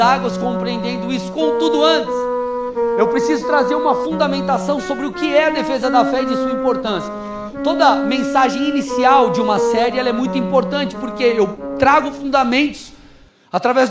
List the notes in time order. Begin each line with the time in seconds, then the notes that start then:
0.00 F#3
1.38 A#3
2.04 B3
2.74 A#3
3.40 B3
4.09 F#3
4.76 F#4
5.13 F4
5.43 D#4
5.80 C#4
6.16 C4
6.83 G#3
7.52 C#4
8.86 B3
9.54 A#3
9.89 G#3
10.23 F#3
10.91 G#3
11.55 C#3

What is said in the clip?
águas, compreendendo isso. Contudo, antes, eu preciso trazer uma fundamentação sobre o que é a defesa da fé e de sua importância. Toda mensagem inicial de uma série é muito importante, porque eu trago fundamentos através